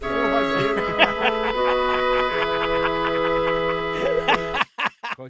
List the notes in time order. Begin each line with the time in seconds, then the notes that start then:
0.01 C#4 G#4 C#5 E5
0.75 G#3 B4
1.16 A3
1.53 B3 F#4 D#5
2.29 E3 G#4 E5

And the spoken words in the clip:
forrozeiro. Qual